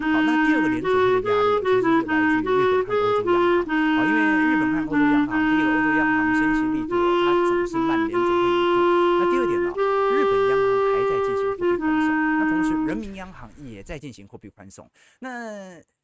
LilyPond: \new Staff \with { instrumentName = "clarinet" } { \time 4/4 \tempo 4 = 148 dis'2 fis'4 gis'4 | fis'8 e'8 dis'4 fis'4 gis'4 | f'4 dis'2. | d'4 dis'2.~ |
dis'4 f'2 e'4 | f'1 | g'1~ | g'8 f'8 dis'2. | }